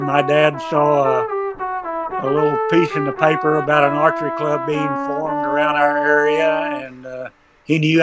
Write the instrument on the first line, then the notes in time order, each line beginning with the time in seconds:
trombone
0.00 F#4
0.53 E4
1.03 A4
1.28 G4
1.59 F#4
1.83 E4
2.10 F#4
2.25 G4
2.36 A4
2.89 G4
3.16 F#4
3.69 E4
4.72 C#4
5.26 D4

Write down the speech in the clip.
my dad saw a, a little piece in the paper about an archery club being formed around our area, and uh, he knew